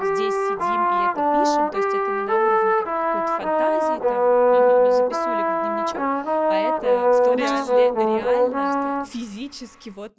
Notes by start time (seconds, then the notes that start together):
0.00 G4
0.59 F4
1.15 D4
1.73 G4
2.27 A4
2.85 E4
3.42 D#4
4.02 B3
5.10 E4
5.96 C#4
6.25 D#4
6.82 B3
7.38 C#4
7.66 B3
7.93 A3
8.23 B3
8.51 C#4